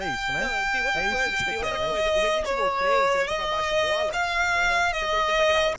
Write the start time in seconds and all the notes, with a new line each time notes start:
0.00 G5
1.62 D#5
2.45 C#5
3.27 D#5
4.12 F5
4.92 D#5